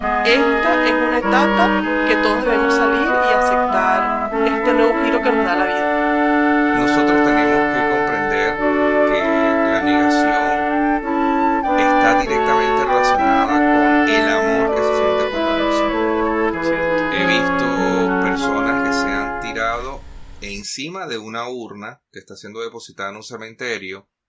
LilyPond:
<<
  \new Staff \with { instrumentName = "flute" } { \time 4/4 \tempo 4 = 98 dis''2 cis''4 b'4 | cis''4 dis''4 e''2~ | e''4 fis''2.~ | fis''2 d''4 e''4 |
fis''4. g''8 a''4 g''4 | a''4 g''4 fis''4 e''4 | d''4 e''8 d''8 cis''4 b'4 | cis''4 a'4 gis'2 | }
  \new Staff \with { instrumentName = "oboe" } { \time 4/4 gis'2 ais'4 gis'4 | fis'2 e'4 a'4~ | a'1~ | a'1~ |
a'2. d''4 | cis''4 d''8 e''8 a'2 | b'2~ b'8 a'8 gis'4~ | gis'4. fis'8 f'2 | }
  \new Staff \with { instrumentName = "clarinet" } { \time 4/4 b8 cis'8 dis'4 e'8 dis'4. | cis'4 b2 cis'8 d'8 | e'8 cis'8 d'2.~ | d'2 fis'4 e'4 |
d'2 e'4 d'4 | fis'4. e'8 d'4. cis'8 | fis'4 e'2~ e'8 dis'8 | cis'1 | }
  \new Staff \with { instrumentName = "bassoon" } { \time 4/4 gis8 ais8 b4 g4 gis4 | ais4 b4 gis4 a8 b8 | cis'8 a8 d'2 d4~ | d2 d'4 cis'4 |
d'2 cis'4 b4 | a4 b8 cis'8 d'4 a4~ | a4 gis4 a4 e4 | f4 fis4 cis2 | }
>>